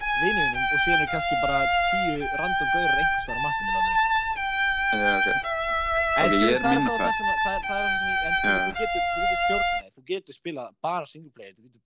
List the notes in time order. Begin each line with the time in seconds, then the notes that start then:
0.00 G#5
0.54 G5
1.07 F5
2.20 G5
3.28 A5
4.36 G5
5.43 E5
6.54 A5
7.63 G5
8.74 F5